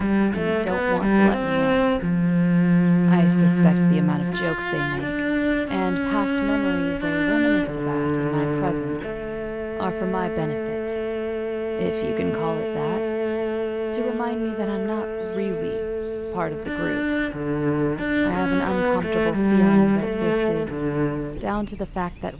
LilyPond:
\new Staff \with { instrumentName = "cello" } { \time 4/4 \tempo 4 = 90 g8 a8 b8 g8 c'4 f4~ | f2~ f8 f'4 d'8~ | d'8 cis'2 d'4 d8~ | d4. a2~ a8~ |
a1~ | a1~ | a4 d'4 d4 d'8 cis'8 | b8 a8 g4 a4 d4 | }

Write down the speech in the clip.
and don't want to let me in. I suspect the amount of jokes they make and past memories they reminisce about in my presence are for my benefit, if you can call it that, to remind me that I'm not really part of the group. I have an uncomfortable feeling that this is down to the fact that